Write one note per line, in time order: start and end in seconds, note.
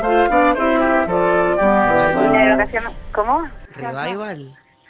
0.00 0.26 A3
0.00 0.29 F4
0.00 0.28 C5
0.00 0.54 F5
0.29 0.55 B3
0.29 0.55 D4
0.29 0.54 D5
0.54 1.06 C4
0.54 1.08 E4
0.54 0.79 C5
0.54 1.10 E5
0.79 1.05 G4
1.06 1.58 F3
1.06 1.59 F4
1.06 1.56 A4
1.06 2.13 D5
1.56 1.86 G3
1.56 2.09 B3
1.56 2.60 G4
1.86 2.12 E3
2.09 2.38 D3
2.09 2.62 C4
2.09 2.65 E5
2.38 2.65 C3